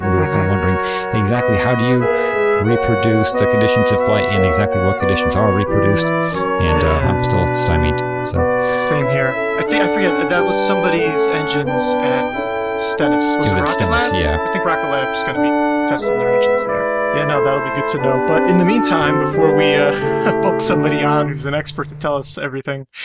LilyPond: <<
  \new Staff \with { instrumentName = "trumpet" } { \time 4/4 \tempo 4 = 90 cis''2 dis''4 e''4 | fis''4 dis''4 e''4 fis''8 d''8 | cis''8 d''4 cis''4 b'4.~ | b'8 d''4 e''4 fis''4 g''8~ |
g''8 fis''4 g''2 fis''8~ | fis''8 a''4. g''4 fis''4 | e''4 d''4 c''4 b'4 | a'4 g'2 fis'4 | }
  \new Staff \with { instrumentName = "horn" } { \time 4/4 ais'2 b'2 | cis''4 b'4. cis''4 b'8~ | b'4. ais'4 fis'4.~ | fis'8 b'4. a'4. b'8~ |
b'8 a'4 b'4 a'4.~ | a'1 | b'2 a'4 g'4 | fis'4 d'4 e'4 d'4 | }
  \new Staff \with { instrumentName = "trombone" } { \time 4/4 fis'2. gis'4 | fis'1~ | fis'8 g'8 e'8 cis'8 d'16 e'16 d'4.~ | d'8 fis'4 e'4 d'8 cis'8 d'8~ |
d'8 cis'4 d'4 e'4 d'8~ | d'8 e'8 d'8 e'4. d'4 | b4 e'2 d'4~ | d'8 c'8 b4 a2 | }
  \new Staff \with { instrumentName = "tuba" } { \time 4/4 fis2 b4 ais8 gis8 | ais4 b4. ais4 b8~ | b8 e4 fis4 b,4.~ | b,8 b4 cis'4 d'4 g8~ |
g8 a4 b4 cis'4 d'8~ | d'8 cis'2~ cis'8 d'4 | gis2 a4 b8 c'8 | d'8 d8 g4 cis4 d4 | }
>>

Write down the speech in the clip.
And we were kind of wondering exactly how do you reproduce the conditions of flight and exactly what conditions are reproduced. And uh, I'm still stymied. So same here. I think I forget that was somebody's engines at Stennis. Was it it, was at Rocket Stennis, Lab? yeah. I think Rocket Lab's going to be testing their engines there. Yeah, no, that'll be good to know. But in the meantime, before we uh, book somebody on who's an expert to tell us everything,